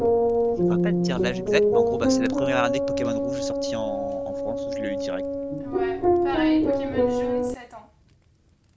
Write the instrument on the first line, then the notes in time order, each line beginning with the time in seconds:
tuba
0.00 A#3
0.57 F3
1.17 F#3
1.46 G#3
1.72 A#3
2.02 C4
2.31 C#4
5.73 F#4
6.03 F4
6.33 D#4
6.64 C#4
6.95 B3